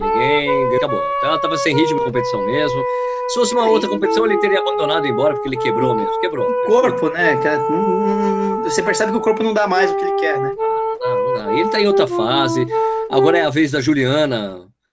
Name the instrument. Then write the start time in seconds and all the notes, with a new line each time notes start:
saxophone
0.00 A4
0.45 B4
0.85 C#5
1.69 A#4
2.12 B4
4.00 A4
4.23 G#4
5.52 A4
6.33 B4
7.18 A4
9.70 G4
10.55 A4
10.99 B4
11.42 A4
11.85 G4
12.06 F4
12.27 E4
12.67 A4
13.08 G4